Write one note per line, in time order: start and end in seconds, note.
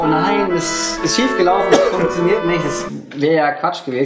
0.00 0.48 A3
0.00 0.47 C#4
0.00 0.49 E4
0.00 0.48 A4
0.47 0.96 G#3
0.47 1.20 E4
0.47 0.97 B4
0.47 0.96 E5
0.96 1.45 A3
0.96 1.43 A4
0.96 1.44 C#5
1.20 1.44 F#4
1.43 1.92 A#3
1.43 1.92 G4
1.43 1.92 C#5
1.43 1.92 E5
1.92 2.17 B3
1.92 2.40 F#4
1.92 2.89 B4
1.92 2.89 D5
2.18 2.42 A3
2.42 2.89 G#3
2.42 2.89 F4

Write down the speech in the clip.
Oh nein, es ist schief gelaufen, es funktioniert nicht. Das wäre ja Quatsch gewesen.